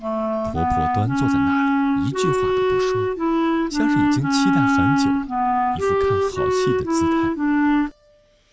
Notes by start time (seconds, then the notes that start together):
0.00 A3
0.53 B3
1.06 C#4
2.11 F#4
3.16 E4
3.70 D4
4.19 C#4
5.26 B3
5.78 G4
6.33 F#4
6.83 E4
7.35 D4